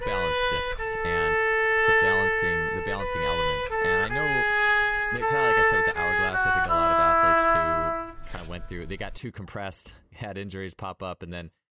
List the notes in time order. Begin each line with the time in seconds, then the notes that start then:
0.00 B4
0.78 A4
2.98 B4
3.69 A4
4.08 G#4
5.20 A4
5.94 G#4
6.32 F#4
6.68 E4